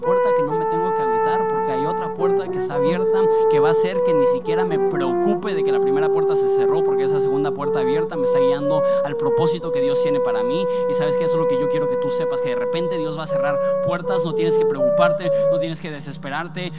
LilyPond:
\new Staff \with { instrumentName = "horn" } { \time 4/4 \tempo 4 = 122 b'4 a'2.~ | a'8 g'8 fis'8 b'8 a'2 | b'4 a'8 g'8 f'4 g'4~ | g'2.~ g'8 a'8~ |
a'8 b'4 cis''4 ais'4 b'8~ | b'1~ | b'2. cis''4~ | cis''8 b'8 a'4 d''4 cis''4 | }